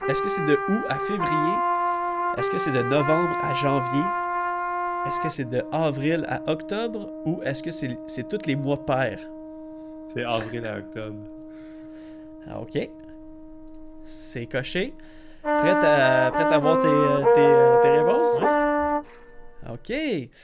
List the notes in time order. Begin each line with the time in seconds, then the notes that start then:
0.01 G4
1.19 F4
2.37 G4
2.98 F4
5.34 D#4
15.44 D4
16.01 D#4
16.33 D4
16.61 C4
17.23 A#3
18.43 D4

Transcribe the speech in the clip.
Est-ce que c'est de août à février? Est-ce que c'est de novembre à janvier? Est-ce que c'est de avril à octobre? Ou est-ce que c'est c'est tous les mois pairs? C'est avril à octobre. Ah, ok. C'est coché. Prête à, prête à voir tes, euh, tes, euh, tes réponses? Ouais. Ok.